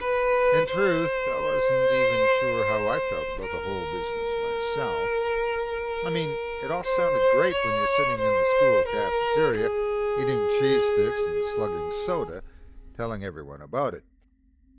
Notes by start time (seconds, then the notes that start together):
0.00 B4
0.66 C5
3.42 A#4
6.84 C5
7.50 C#5
8.18 C5
8.85 A#4
9.55 G#4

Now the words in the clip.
In truth, I wasn't even sure how I felt about the whole business myself. I mean, it all sounded great when you're sitting in the school cafeteria, eating cheese sticks and slugging soda, telling everyone about it.